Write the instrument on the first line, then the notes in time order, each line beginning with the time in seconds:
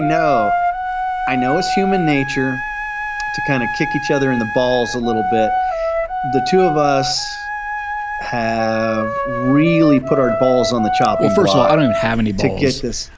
flute
0.00 F5
0.71 F#5
2.12 G#5
5.02 F#5
5.70 E5
6.07 F#5
7.15 G#5
8.57 C#5
9.63 D5
10.02 E5
10.75 F#5
11.07 E5
11.44 D5
11.77 E5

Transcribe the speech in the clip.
know. I know it's human nature to kind of kick each other in the balls a little bit. The two of us have really put our balls on the chopping Well, first of all, I don't even have any balls to get this.